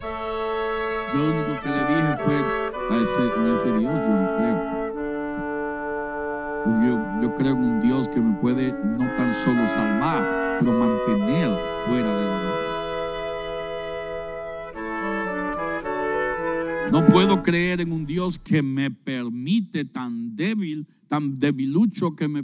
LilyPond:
<<
  \new Staff \with { instrumentName = "flute" } { \time 4/4 \tempo 4 = 110 e''2. fis''4 | e''4 d''2 e''4~ | e''4 fis''2.~ | fis''1~ |
fis''4. e''2 dis''8~ | dis''8 e''2.~ e''8~ | e''2. cis''4 | d''4 cis''8 b'4. a'4 | }
  \new Staff \with { instrumentName = "oboe" } { \time 4/4 cis''2. d''4 | cis''4 b'2 a'4~ | a'1~ | a'1~ |
a'8 gis'2 fis'4 b'8~ | b'1~ | b'2. a'4~ | a'8 gis'8 a'4. gis'8 e'4 | }
  \new Staff \with { instrumentName = "clarinet" } { \time 4/4 a'1 | g'4 fis'4 g'4 cis'4~ | cis'4 d'2.~ | d'1~ |
d'8 dis'4 e'4 cis'4 fis'8~ | fis'8 gis'2.~ gis'8~ | gis'2. e'4 | d'8 e'8 fis'4 e'8. d'16 cis'4 | }
  \new Staff \with { instrumentName = "bassoon" } { \time 4/4 a2. d'4 | a4 b4 e4 a4~ | a4 d2.~ | d2.~ d8 cis'8~ |
cis'8 c'4 cis'4 ais4 b8~ | b8 e2.~ e8~ | e2. a8 g8 | fis8 e8 d4 e4 a,4 | }
>>